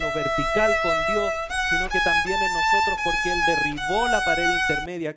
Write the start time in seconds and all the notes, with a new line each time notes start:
0.00 E5
1.49 F#5
1.90 G#5
2.26 A5
2.97 G#5
3.77 F#5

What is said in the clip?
lo vertical con Dios, sino que también en nosotros, porque Él derribó la pared intermedia